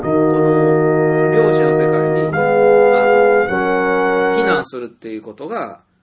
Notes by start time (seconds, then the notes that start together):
0.00 D#3 A#3 F#4 D#5
2.31 G#3 B3 G#4 F5
3.47 F#3 C#4 A#4 F#5